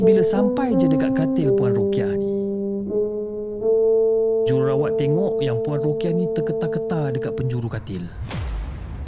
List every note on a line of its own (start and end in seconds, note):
0.00 0.34 A3
0.34 0.70 B3
0.70 1.41 C4
1.41 2.86 G3
2.88 3.60 G#3
3.60 7.58 A3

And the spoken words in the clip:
bila sampai je dekat katil Puan Rokiah ni Jururawat tengok yang Puan Rokiah ni terketar-ketar dekat penjuru katil.